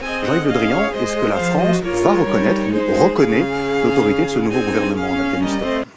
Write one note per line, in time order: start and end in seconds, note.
0.00 0.45 C4
0.00 1.60 G#4
0.00 0.71 D#5
0.00 0.23 G#5
0.24 0.46 F#5
0.47 0.91 C#4
0.47 0.93 F5
0.71 0.91 C#5
0.91 1.38 G#3
0.91 1.80 C5
0.91 1.34 D#5
1.34 1.82 F3
1.34 1.57 F5
1.58 1.82 F#4
1.58 1.80 D#5
1.82 2.01 A#3
1.82 2.25 F4
1.82 2.70 A#4
1.82 2.72 C#5
2.01 2.24 G#3
2.25 2.70 G3
2.25 3.15 D#4
2.70 3.16 G#3
2.70 5.39 G#4
2.70 3.17 C5
3.17 4.51 C#3
3.17 4.49 C#4
3.17 4.50 F5
4.49 4.94 C4
4.49 4.94 D#4
4.49 4.94 G#5
4.94 5.39 C#4
4.94 5.61 C#4
4.94 5.41 F5
5.39 5.63 G3
5.39 5.62 A#4
5.39 5.84 D#5
5.61 5.84 A3
5.61 5.83 C4
5.61 5.84 C5